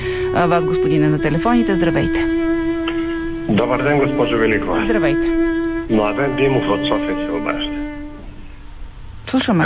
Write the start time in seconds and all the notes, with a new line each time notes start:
0.00 F#4
1.18 E4
3.53 D4
4.71 E4
5.88 D4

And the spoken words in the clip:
а, вас, господине, на телефоните. Здравейте. Добър ден, госпожо Великова. Здравейте. Младен Димов от София се обажда. Слушаме.